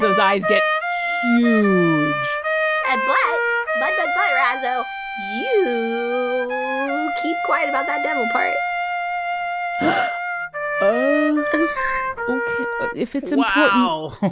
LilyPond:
\new Staff \with { instrumentName = "trumpet" } { \time 4/4 \tempo 4 = 148 d''4 dis''4 f''4. dis''8 | d''2 dis''4 c''4 | ais'4 dis''4 f''4 g''4~ | g''1 |
gis''4 f''2.~ | f''1~ | f''2 d''4 dis''4 | d''4 c''4 ais'2 | }